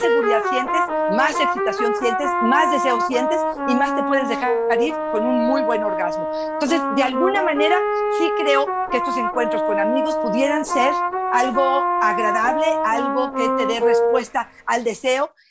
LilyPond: \new Staff \with { instrumentName = "trombone" } { \time 4/4 \tempo 4 = 135 ais'8 gis'8 fis'8 f'8 dis'4 f'8 g'8 | gis'8 fis'8 f'2 dis'4 | cis'2 ais4 dis'4~ | dis'2. cis'4 |
c'8 dis'8 gis'2~ gis'8 fis'8 | f'4 dis'2. | f'4 fis'4 f'2 | dis'4 cis'4 c'4 ais4 | }